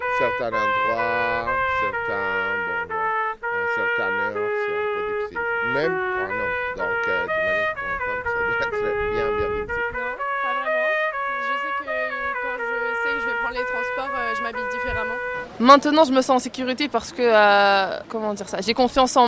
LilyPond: \new Staff \with { instrumentName = "trumpet" } { \time 4/4 \tempo 4 = 124 b'4 c''4 b'4 c''4 | ais'2 a'4 ais'4~ | ais'4 gis'2 ais'4 | fis'4 b'4 ais'4 dis''4 |
cis''8 b'8 ais'4 gis'2 | ais'8 b'8 cis''4 dis''4 cis''4~ | cis''8 dis''8 cis''8 b'8 ais'2 | b'4 cis''4 b'2 | }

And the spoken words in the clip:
Certains endroits, certains, bon, à certaines heures, c'est un peu difficile. Même pour un homme. Donc, euh, j'imagine que pour une femme, ça doit être bien, bien difficile. Non, pas vraiment. Je sais que quand je sais que je vais prendre les transports, euh, je m'habille différemment. Maintenant, je me sens en sécurité parce que, euh, comment dire ça, j'ai confiance en